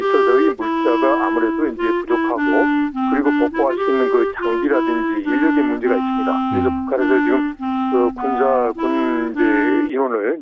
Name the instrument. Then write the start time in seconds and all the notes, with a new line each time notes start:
clarinet
0.00 G4
0.58 E4
1.75 F4
2.05 E4
2.34 D4
2.92 C4
3.21 D4
3.51 E4
3.66 F4
3.76 G4
4.38 F4
4.68 E4
5.21 D4
5.82 C4
6.95 D4
7.58 C4
8.14 B3
8.75 E4
9.32 D4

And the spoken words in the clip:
있어서의 물자가 아무래도 이제 부족하고 그리고 복구할 수 있는 그 장비라든지 인력의 문제가 있습니다. 그래서 음. 북한에서 지금 그 군사 군 이제 인원을